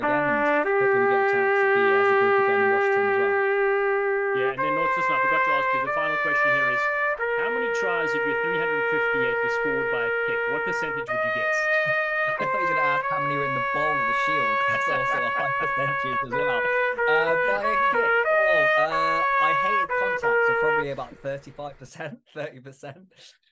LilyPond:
\new Staff \with { instrumentName = "trumpet" } { \time 4/4 \tempo 4 = 92 d'4 g'2.~ | g'2. c''4~ | c''4 d''2 ais'4~ | ais'1~ |
ais'4 dis''2 c''4 | cis''1~ | cis''4 b'4 ais'8 b'8 cis''8 ais'8 | dis''4 cis''4. b'8 ais'4 | }